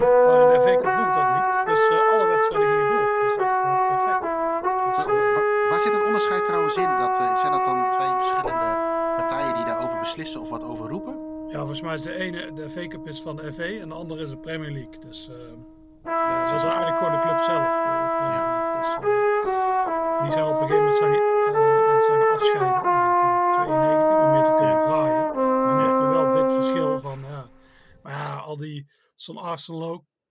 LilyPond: \new Staff \with { instrumentName = "trombone" } { \time 4/4 \tempo 4 = 71 b4 fis'4 a'4 gis'4 | fis'4 e'8 fis'8 gis'2 | fis'2 e'2 | dis'1~ |
dis'2. e'4~ | e'2~ e'8 gis'8 fis'8 e'8 | dis'8 gis'4 a'4 gis'16 fis'16 f'4 | dis'2 c'2 | }